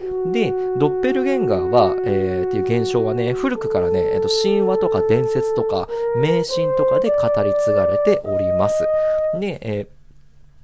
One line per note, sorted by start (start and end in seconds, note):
0.00 3.53 F#4
3.53 5.88 A4
5.88 6.47 A#4
6.49 7.05 C5
7.05 8.23 D5
8.24 9.42 D#5